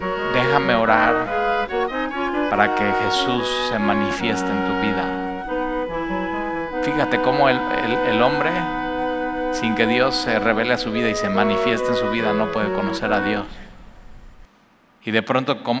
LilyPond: <<
  \new Staff \with { instrumentName = "flute" } { \time 4/4 \tempo 4 = 143 cis''2 dis''4 f''4 | fis''8 gis''4. fis''2 | gis''2 fis''2~ | fis''2 gis''2 |
fis''1~ | fis''1~ | fis''2 dis''4 e''4 | dis''4 cis''2 b'4 | }
  \new Staff \with { instrumentName = "oboe" } { \time 4/4 ais'2 fis'4 b'4 | cis''8 dis''8 cis''8 b'8 ais'2 | dis''4 cis''4 ais'2~ | ais'4 b'2.~ |
b'1~ | b'1~ | b'2. cis''4 | b'2 ais'4 fis'4 | }
  \new Staff \with { instrumentName = "clarinet" } { \time 4/4 fis'2 dis'4 gis'4 | fis'8 dis'8 f'4 fis'2~ | fis'4 f'4 cis'2~ | cis'4 dis'4 e'2 |
dis'1~ | dis'1~ | dis'2 gis'4 fis'4~ | fis'4 gis'4 fis'8 e'8 dis'4 | }
  \new Staff \with { instrumentName = "bassoon" } { \time 4/4 fis8 gis8 ais8 fis8 b8 ais8 gis4 | ais8 c'8 cis'8 d'8 dis'4. cis'8 | b4 cis'4 fis2~ | fis4 b4 e8 fis8 gis8 e8 |
b1~ | b1~ | b2. ais4 | b4 e4 fis4 b,4 | }
>>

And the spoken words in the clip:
déjame orar para que Jesús se manifieste en tu vida. Fíjate cómo el, el, hombre, sin que Dios se revele a su vida y se manifieste en su vida, no puede conocer a Dios. Y de pronto,